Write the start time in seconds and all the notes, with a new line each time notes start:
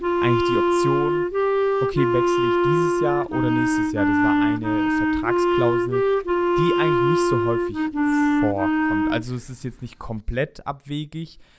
0.00 F4
1.30 G4
1.93 F4
3.28 D#4
3.93 D4
4.59 D#4
5.23 F4
5.89 G4
6.25 F4
7.71 D#4
7.93 D4
8.54 D#4